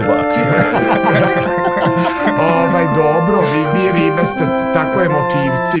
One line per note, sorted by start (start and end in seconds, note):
0.00 0.75 D4
0.00 0.72 A4
0.00 0.75 D5
0.00 0.74 F5
0.74 1.46 E4
0.74 1.46 G4
0.74 2.15 C5
0.74 1.46 G5
1.46 1.80 F4
1.46 4.36 F4
1.46 3.63 A5
1.80 2.17 E4
2.15 2.52 D4
2.15 4.32 D5
2.52 2.88 C4
2.93 3.27 A#3
3.27 3.61 A3
3.61 3.98 A#3
3.61 5.08 G5
3.98 4.34 G3
4.34 5.06 C4
4.34 5.06 E4
4.34 5.76 C5
5.06 5.76 F3
5.06 5.42 F4
5.06 5.76 A5
5.45 5.76 E4